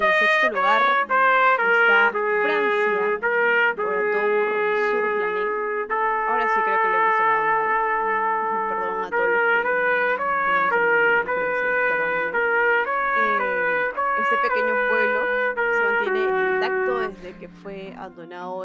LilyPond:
\new Staff \with { instrumentName = "trumpet" } { \time 4/4 \tempo 4 = 112 dis''4 cis''4 c''4 ais'4 | gis'2 ais'4 gis'4~ | gis'2. a'4~ | a'1~ |
a'4 ais'4 b'4 cis''4 | ais'4 b'2 ais'4 | cis''4 b'4 cis''4 b'4~ | b'4 ais'4 fis'2 | }